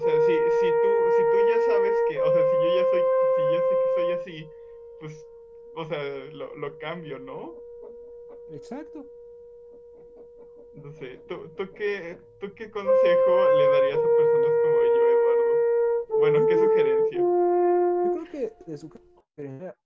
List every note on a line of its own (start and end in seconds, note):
0.00 2.14 A#4
2.15 4.29 C5
4.29 12.85 A#4
12.85 13.92 C5
13.93 16.07 A#4
16.09 17.13 A4
17.13 18.20 F4